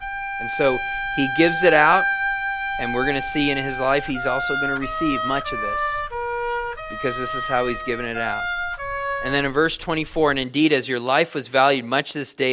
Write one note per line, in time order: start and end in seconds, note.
0.00 4.12 G5
4.14 4.80 F5
4.80 5.44 D#5
5.44 6.10 D5
6.10 6.76 A#4
6.76 8.08 D#5
8.13 8.77 F5
8.77 9.43 C#5